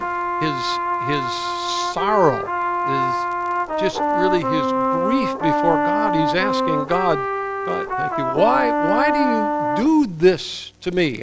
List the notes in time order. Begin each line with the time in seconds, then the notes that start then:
0.00 F4
1.96 G4
2.46 F4
3.68 D#4
3.98 D4
4.40 C4
5.40 D4
6.37 C4
6.89 G4
7.89 F#4
8.11 E4
8.37 D4